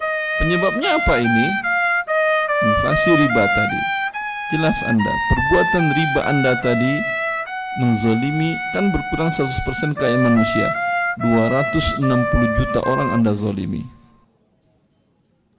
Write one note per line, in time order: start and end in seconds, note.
0.00 0.82 D#5
0.82 1.23 F5
1.23 1.63 G5
1.63 2.04 F5
2.07 2.48 D#5
2.48 2.89 D5
2.89 3.29 D#5
3.29 3.69 F5
3.69 4.10 G5
4.13 4.96 G#5
4.98 5.37 A#5
5.37 5.78 A5
5.78 6.20 G5
6.21 6.62 F#5
6.63 7.45 E5
7.46 9.94 F#5
9.95 10.36 D5
10.36 10.74 E5
10.74 11.15 F5
11.19 12.01 E5
12.01 12.82 D5
12.82 13.24 C5